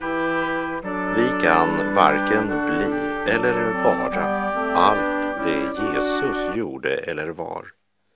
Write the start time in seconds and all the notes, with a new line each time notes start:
0.00 E3 E4 G4 B4
0.82 F#3 D4 A4 D5
1.63 G3 B4
2.04 G4
2.46 D3 F#4 A4
2.90 G4
3.26 F#3 A4 D5
3.70 C4
4.10 G3 B3 G4
4.52 A3 C4
4.93 B3 D4
5.34 C#4 E4
5.74 D4 F#4